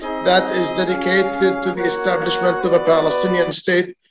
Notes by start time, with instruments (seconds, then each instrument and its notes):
0.00 bassoon C4, saxophone D#4, flute G#4, clarinet D#5
0.86 bassoon C#4, saxophone C#4, clarinet F5
1.74 bassoon A#3, saxophone F#4, flute C#5, clarinet F#5
2.60 bassoon B3, flute B4, clarinet D5